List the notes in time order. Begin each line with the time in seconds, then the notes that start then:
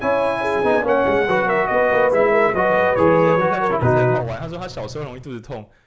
0.00 C#4 E4 C#5 G#5
0.41 G#4
0.63 B3 D#4
0.83 A#3 C#4 C#5 F#5
1.06 G#3
1.27 F#3 F#4 B4
1.46 A#4 E5
1.67 B3 B4 D#5
1.91 A#3
2.12 G#3 E4 E5
2.31 A#4
2.53 F#3 F#4 B4 D#5
2.95 E3 G#4 C#5
3.36 F#3 F#4
3.59 A#4
3.70 E4
3.81 B2 D#4 F#4 B4